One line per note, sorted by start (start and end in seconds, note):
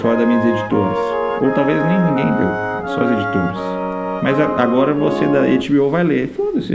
0.00 0.71 G#3
0.00 0.70 D#4
0.00 0.69 C5
0.00 0.72 G#5
0.69 1.41 A#3
0.69 1.40 F4
0.69 1.04 A#4
0.69 1.41 C#5
1.06 3.52 G#4
1.41 2.83 C4
1.41 2.83 D#4
1.41 2.12 G#5
2.14 2.82 F#5
2.82 4.24 C#4
2.82 3.53 C#4
2.82 3.52 F5
3.52 4.24 F#3
3.52 4.23 A#4
3.52 4.92 D#5
4.24 4.95 G#3
4.24 4.94 C4
4.24 4.59 G#4
4.59 4.94 F#4
4.92 5.68 C#3
4.92 5.66 G#3
4.92 5.67 F4
4.92 5.62 C#5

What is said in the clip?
fora das minhas editoras. Ou talvez nem ninguém leu, só as editoras. Mas a- agora você da HBO vai ler. Foda-se,